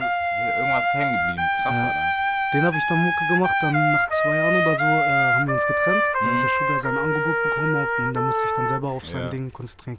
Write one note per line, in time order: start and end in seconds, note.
0.00 1.36 F5
1.36 2.71 G5
2.71 3.39 G#5
3.43 3.73 G5
3.73 4.07 F5
4.10 4.78 D#5
4.78 5.46 F5
5.47 6.14 D5
6.14 6.82 C5
6.84 8.14 A#4
8.14 8.83 A4